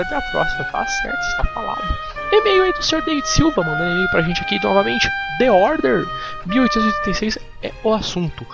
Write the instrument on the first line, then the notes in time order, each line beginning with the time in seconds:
oboe
0.00 F#5
0.74 G5
1.07 F5
1.42 D#5
2.14 D5
2.87 D#5
3.59 F5
4.29 G5
5.71 D#5
6.48 D5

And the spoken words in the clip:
até a próxima. Tá certo, está falado. E-mail aí do Sr. David Silva, mandando e-mail pra gente aqui novamente. The Order 1886 é o assunto.